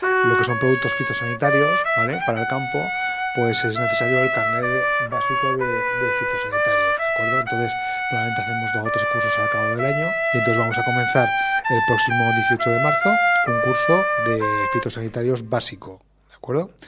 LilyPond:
\new Staff \with { instrumentName = "trumpet" } { \time 4/4 \tempo 4 = 129 fis'4 cis''2 d''4 | e''8 fis''16 g''16 fis''2. | e''2 d''4 cis''4 | b'2 d''4 e''4 |
fis''2. d''4~ | d''4 e''2 fis''4 | g''4 a''4 g''4 e''4 | f''4 d''2 c''4 | }